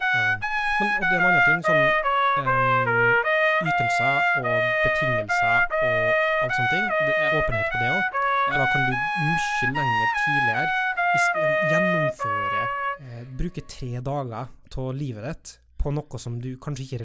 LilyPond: \new Staff \with { instrumentName = "trumpet" } { \time 4/4 \tempo 4 = 148 fis''4 gis''4. fis''8 f''4 | dis''4 cis''4 c''4 ais'4 | dis''4 f''2 dis''4~ | dis''4 f''4 dis''2 |
fis''4 dis''4. e''8 fis''4 | cis''4 fis''4 gis''2 | ais''4 gis''4 fis''4 f''4 | dis''2 cis''2 | }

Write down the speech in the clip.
Eh, men, og det er en annen ting, sånn um, ytelser og betingelser og alt sånne ting, det, Ja. åpenhet på det òg, for da kan du mye lenger tidligere gjennomføre, eh, bruke tre dager av livet ditt på noe som du kanskje ikke er